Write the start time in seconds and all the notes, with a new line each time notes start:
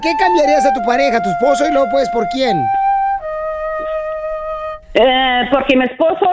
0.00 A5
0.42 G5
0.77 F5
2.44 G5
3.20 D#5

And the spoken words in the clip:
qué cambiarías a tu pareja, a tu esposo, y luego, pues, ¿por quién? Eh, porque mi esposo